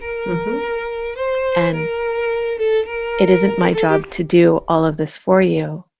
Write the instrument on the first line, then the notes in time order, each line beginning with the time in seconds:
violin
0.00 A#4
1.15 C5
1.72 A#4
2.58 A4
2.86 A#4
3.73 A4
3.88 G4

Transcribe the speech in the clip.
hmm and it isn't my job to do all of this for you.